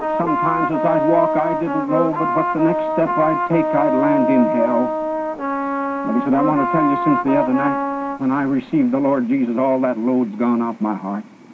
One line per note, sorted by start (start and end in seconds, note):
0.00 0.23 D#4
0.26 0.72 F4
0.72 1.65 D#4
1.65 1.87 C#4
1.87 2.10 C4
2.15 2.57 F4
2.57 3.04 D#4
3.06 3.50 F4
3.50 5.37 D#4
5.37 6.31 C#4
6.36 6.55 C4
6.55 7.25 F4
7.27 7.50 D#4
7.50 8.20 C#4